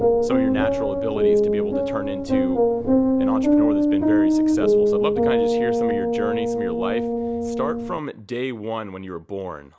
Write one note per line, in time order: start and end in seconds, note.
0.00 0.29 A#3
0.29 0.57 C4
0.58 1.14 C#4
1.14 1.71 G#3
1.71 2.28 C#4
2.29 2.55 C4
2.55 2.83 A#3
2.86 3.43 C4
3.43 4.00 D4
4.01 4.58 D#4
4.61 5.16 G#3
5.16 7.98 A#3